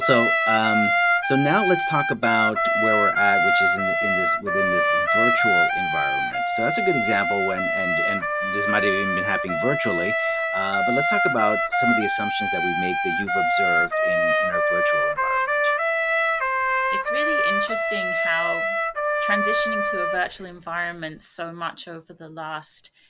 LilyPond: \new Staff \with { instrumentName = "trumpet" } { \time 4/4 \tempo 4 = 95 e''4 f''4 g''4. f''8 | e''4 f''4 e''4 d''4 | e''8 f''8 g''4 f''2 | e''4 d''2 e''4~ |
e''4 f''4 e''8 f''8 g''4~ | g''4 f''4 dis''4 d''4 | c''8 d''8 e''4 c''4 d''4 | e''2 d''2 | }